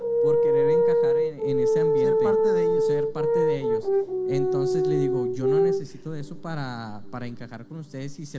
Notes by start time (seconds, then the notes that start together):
0.00 A#4
1.38 A4
3.14 A#4
3.60 A4
3.83 G4
4.07 F#4
5.40 G4